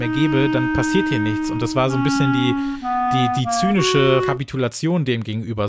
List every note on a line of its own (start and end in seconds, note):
0.00 1.86 D#4
1.86 2.79 C#4
2.80 3.43 B3
3.43 3.74 A#3
3.75 4.37 F#4